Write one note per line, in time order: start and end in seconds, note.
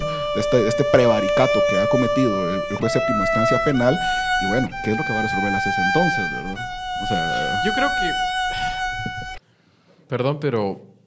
0.00 2.81 D5
2.81 3.73 E5
3.73 4.67 F#5
4.71 6.55 G5
6.55 9.36 F#5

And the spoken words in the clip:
este, este, prevaricato que ha cometido el, juez séptimo instancia penal. Y bueno, ¿qué es lo que va a resolver la CES entonces, verdad? O sea... Yo creo que... Perdón, pero